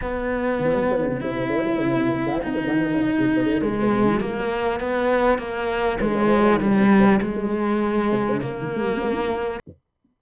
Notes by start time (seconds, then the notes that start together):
0.01 B3
1.21 E4
2.42 D#4
3.61 G#3
4.20 A#3
4.79 B3
5.38 A#3
6.00 G#3
6.59 G3
7.21 G#3
8.40 A#3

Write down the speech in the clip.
van con el corredor, con el notario, van a la Secretaría de Economía, elaboran los estatutos, se constituyen